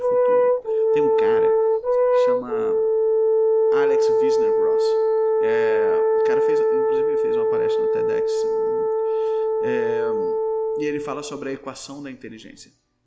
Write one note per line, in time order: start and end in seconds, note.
0.00 0.61 B4
0.64 1.83 A4
1.83 2.44 B4
2.48 11.66 A4